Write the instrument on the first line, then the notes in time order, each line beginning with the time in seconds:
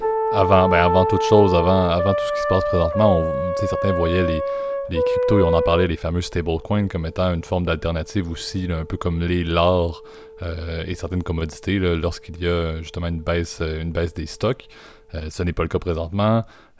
horn
0.00 A4
1.95 D5
2.92 C#5
4.93 B4
5.90 A4